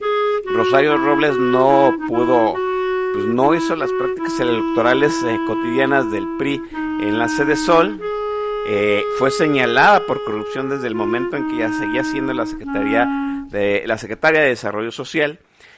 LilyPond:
\new Staff \with { instrumentName = "clarinet" } { \time 4/4 \tempo 4 = 143 gis'4 fis'4 e'4 fis'4 | e'8. dis'16 e'4 fis'2 | e'4 fis'4 e'2~ | e'1 |
dis'2. gis'4~ | gis'1~ | gis'2 f'4 dis'4~ | dis'2 cis'2 | }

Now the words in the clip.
Rosario Robles no pudo, pues no hizo las prácticas electorales eh, cotidianas del PRI en la sede Sol, eh, fue señalada por corrupción desde el momento en que ya seguía siendo la secretaría de la secretaria de Desarrollo Social.